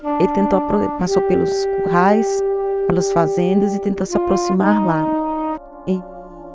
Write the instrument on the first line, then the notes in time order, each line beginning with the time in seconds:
saxophone
0.00 D4
1.02 G4
4.05 F4
4.57 D#4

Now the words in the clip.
ele tentou passou pelos currais, pelas fazendas e tentou se aproximar lá. E